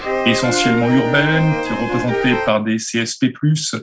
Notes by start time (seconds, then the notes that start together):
0.00 C4 G4 C5 D#5
0.42 D4 F4 F5
0.64 A#4
0.83 D#4 G5
1.05 D4
1.25 C4 C5
1.47 A#3
1.65 C4 G#5
1.84 D4 F4
2.07 D#4 G4 A#4 G5
2.27 A4 C5